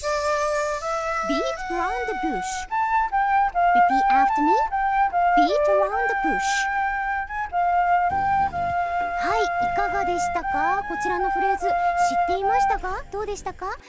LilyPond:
\new Staff \with { instrumentName = "flute" } { \time 4/4 \tempo 4 = 150 d''2 e''2 | fis''2~ fis''8. a''4 g''16~ | g''8. f''4 g''4 a''4 g''16~ | g''8. f''4 d''4 g''4~ g''16~ |
g''2~ g''16 gis''8 f''4~ f''16~ | f''16 g''4 f''2~ f''8.~ | f''2 g''4 gis''4 | g''4 f''2 g''4 | }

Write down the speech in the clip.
Beat round the bush. Repeat after me. Beat around the bush. はい、いかがでしたか？こちらのフレーズ知っていましたか？どうでしたか？